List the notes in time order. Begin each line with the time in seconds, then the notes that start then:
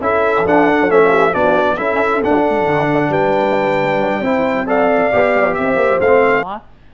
0.00 C#4 E4 A4 E5
0.45 D4 F#5
0.88 A3 C#4 E5
1.09 G4
1.31 B3 D4 F#4 D5
1.77 C#4 E4 A4 E5
2.23 D4 F#5
2.65 D3
3.09 G3 B4 G5
4.20 C4 E4 C5
4.66 A4 D5 F5
5.12 B3 G4
5.54 C4 C5 E5
5.76 A#3
6.00 A3 C4 F5